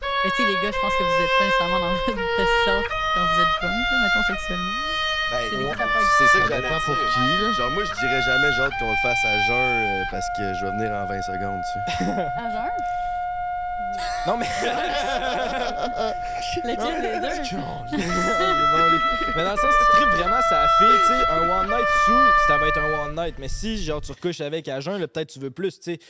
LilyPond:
\new Staff \with { instrumentName = "oboe" } { \time 4/4 \tempo 4 = 83 cis''4 c''2 ais'4 | dis''4 f''4 dis''2 | d''4 dis''2 f''4 | g''2 f''2~ |
f''1~ | f''1~ | f''4 e''2 d''4 | e''2 d''2 | }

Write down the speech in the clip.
Ben, tu sais, les gars, je pense que vous n'êtes pas nécessairement dans votre best self quand vous êtes drunk, là, mettons sexuellement. là. Ben, C'est ça que j'allais dépend pour qui, là. Genre, moi, je dirais jamais, j'ai hâte qu'on le fasse à jeun euh, parce que je vais venir en 20 secondes, tu sais. À jeun? Non, mais. Lequel des deux? Il est bon, lui. Mais dans le sens, si tu tripes vraiment sa fille, tu sais, un one night sous, ça va être un one night. Mais si, genre, tu recouches avec à jeun, là, peut-être tu veux plus, tu sais.